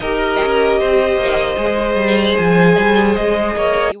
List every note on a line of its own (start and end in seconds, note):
0.00 0.38 D#4
0.00 1.57 G4
0.00 0.79 A#4
0.00 2.35 D#5
0.41 0.81 C#4
0.79 1.16 C4
0.79 3.55 C5
1.16 1.56 A#3
1.57 1.95 G#3
1.57 3.92 G#4
1.95 2.34 G3
2.36 2.77 F3
2.36 3.15 G#5
2.77 3.17 G3
3.15 3.55 G#3
3.15 3.92 D#5
3.55 3.92 A#3
3.55 3.92 C#5